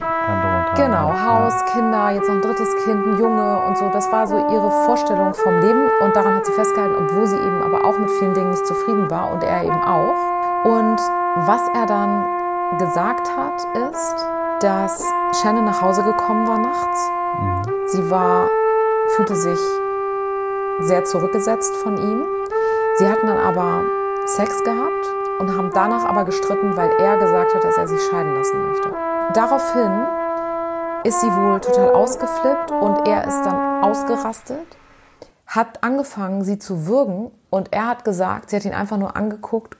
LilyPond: \new Staff \with { instrumentName = "trombone" } { \time 4/4 \tempo 4 = 56 e'4 fis'4 g'4 fis'4 | d'4 a'4 g'2~ | g'8 e'8 f'2.~ | f'4 e'4 f'2~ |
f'8 g'8 a'4 g'2~ | g'4 a'4 g'2 | f'8 g'8 a'4 g'4 e'4~ | e'4 f'8 b8 e'8 d'8 cis'4 | }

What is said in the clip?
allem drum und dran. Genau, ja. Haus, Kinder, jetzt noch ein drittes Kind, ein Junge und so. Das war so ihre Vorstellung vom Leben und daran hat sie festgehalten, obwohl sie eben aber auch mit vielen Dingen nicht zufrieden war und er eben auch. Und was er dann gesagt hat, ist, dass Shannon nach Hause gekommen war nachts. Sie war, fühlte sich sehr zurückgesetzt von ihm. Sie hatten dann aber Sex gehabt und haben danach aber gestritten, weil er gesagt hat, dass er sich scheiden lassen möchte. Daraufhin ist sie wohl total ausgeflippt und er ist dann ausgerastet, hat angefangen, sie zu würgen und er hat gesagt, sie hat ihn einfach nur angeguckt